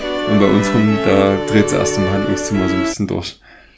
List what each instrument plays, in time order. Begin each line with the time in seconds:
0.00 cello B3, viola D4, violin F#4 D5
0.22 cello A3
0.40 cello G3, violin B4 E5
0.84 cello A3, viola C#4, violin A4
1.25 cello D3, viola F#4, violin D5
2.09 cello D4
2.50 cello C#4, viola E4, violin E5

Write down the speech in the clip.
Und bei unserem, da dreht sie erst im Behandlungszimmer so ein bisschen durch.